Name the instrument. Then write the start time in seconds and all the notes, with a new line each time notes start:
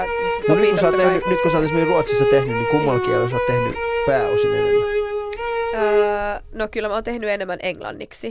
violin
0.00 A#4
0.42 G#4
0.81 F#4
1.21 B4
1.64 A#4
2.07 G#4
2.48 A#4
2.89 F#4
3.31 B4
3.74 A#4
4.13 G#4
5.36 A#4
5.77 G#4